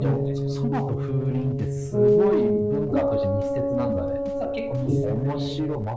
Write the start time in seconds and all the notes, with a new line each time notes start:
0.00 C#3
1.92 G#3
2.92 C#4
4.88 C#3